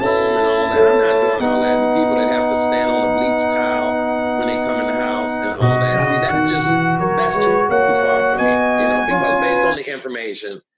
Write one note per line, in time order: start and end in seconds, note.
0.00 0.70 C#4
0.00 1.39 E4
0.00 0.70 A4
0.00 1.40 A5
0.73 1.38 A3
0.73 1.41 C#5
1.38 5.57 B3
1.38 5.57 D#4
1.38 6.99 B4
1.38 5.59 F#5
5.60 5.94 B2
5.60 9.09 F#4
5.60 6.28 D#5
5.94 6.29 C#3
6.28 6.64 D#3
6.28 6.98 F#5
6.65 7.00 E3
6.99 7.33 F#3
6.99 7.32 A#4
6.99 7.69 C#5
7.32 7.68 G#3
7.32 7.67 B4
7.68 8.38 A#3
7.68 8.36 C#5
7.68 8.37 F#5
8.36 9.08 B3
8.36 9.05 D#5
8.36 9.76 G#5
9.07 9.76 C#4
9.07 9.76 F4
9.07 9.41 C#5
9.41 9.75 B4